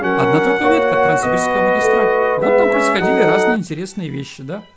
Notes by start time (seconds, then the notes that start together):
0.00 F#3 C#4 A#4 F#5
0.61 A#3 F#4 C#5
1.21 B3 B4 D#5
1.81 A3
2.40 G#3 B3 E5
2.71 C#4
2.98 F#3 D#4 A4 F#5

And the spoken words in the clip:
Одна только ветка, Транссибирская магистраль. Вот там происходили разные интересные вещи, да.